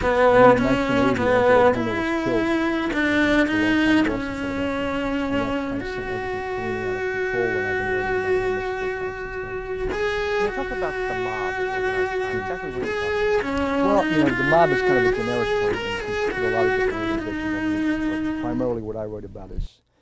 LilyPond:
\new Staff \with { instrumentName = "cello" } { \time 4/4 \tempo 4 = 103 b4 cis'4 b4 e'4~ | e'4 d'4 dis'4 cis'4~ | cis'2 fis'2~ | fis'1~ |
fis'4 gis'4 fis'2~ | fis'2 gis'4 cis'4 | dis'8 f'8 fis'4 gis'4 ais'8 gis'8 | fis'4 e'8 dis'2~ dis'8 | }